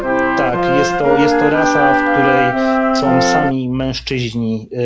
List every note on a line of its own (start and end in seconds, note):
0.00 0.50 C3
0.00 0.50 E4
0.00 0.51 G4
0.00 0.51 C5
0.50 1.02 F3
0.50 1.00 F4
0.50 1.01 C5
0.50 1.51 F5
1.02 1.51 A#3
1.02 2.50 D4
1.02 1.28 A#4
1.29 1.53 G#4
1.51 2.51 B3
1.51 3.01 G4
1.51 2.01 G5
2.05 2.52 F5
2.50 3.50 C4
2.50 3.02 C4
2.50 3.02 E5
3.01 3.51 F3
3.01 3.51 A4
3.01 3.51 F5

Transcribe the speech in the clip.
tak, jest to, jest to rasa, w której są sami mężczyźni,